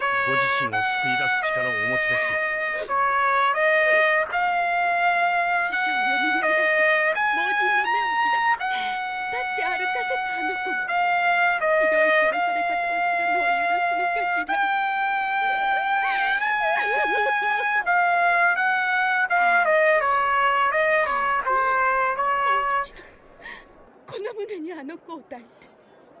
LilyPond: \new Staff \with { instrumentName = "trumpet" } { \time 4/4 \tempo 4 = 84 cis''4 fis''4 dis''2 | cis''4 dis''4 f''2 | fis''4 dis''4 gis''4 ais''4 | fis''2.~ fis''16 f''8.~ |
f''16 dis''4 f''2~ f''8.~ | f''16 g''2~ g''8. gis''4~ | gis''4 f''4 fis''4 f''8 dis''8 | cis''4 dis''8 cis''8 c''4 cis''4 | }